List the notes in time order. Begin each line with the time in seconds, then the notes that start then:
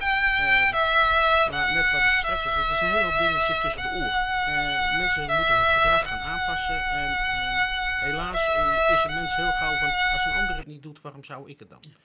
0.00 G5
0.72 E5
1.52 F#5
2.23 E5
3.77 F#5
5.28 E5
6.05 F#5
8.33 E5
9.08 F#5